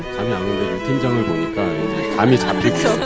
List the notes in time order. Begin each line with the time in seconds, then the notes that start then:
0.00 B3 F#4 B4 D#5
0.43 A3
0.78 G#3 E4 E5
1.53 A3 A4 C#5
1.92 G#3
2.27 F#3 D4 D5
2.66 E3 E4 G#4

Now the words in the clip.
네, 감이 안 오는데 유 팀장을 보니까 왠지 감이 잡히고 그쵸, 있어요.